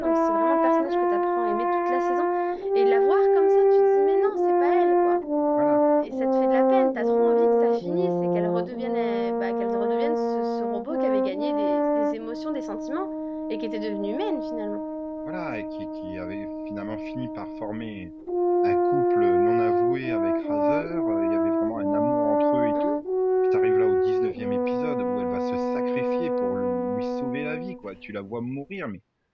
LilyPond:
\new Staff \with { instrumentName = "horn" } { \time 4/4 \tempo 4 = 69 e'4 f'2 g'4~ | g'4 f'4 d'4 c'4 | ais4 f4 ais2~ | ais8 c'8 d'4 dis'2~ |
dis'1~ | dis'4 f'2 e'8 d'8 | e'4 d'4. fis'4. | b1 | }